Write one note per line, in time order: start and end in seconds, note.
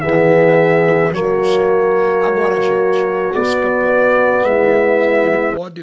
0.00 1.11 E3
0.00 1.12 B3
0.00 1.13 G#4
0.00 1.11 E5
1.11 3.33 F#3
1.11 3.34 A#3
1.11 4.46 F#4
1.11 3.34 C#5
3.34 5.56 B3
3.34 4.43 B3
3.34 4.44 D5
4.43 5.54 G#3
4.43 5.57 E4
4.43 5.55 E5